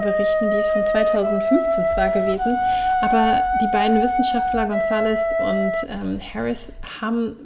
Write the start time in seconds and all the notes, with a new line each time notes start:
0.00 D#5
1.20 E5
2.35 F#5
4.68 E5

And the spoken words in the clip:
berichten, die ist von 2015 zwar gewesen, aber die beiden Wissenschaftler Gonzales und ähm, Harris haben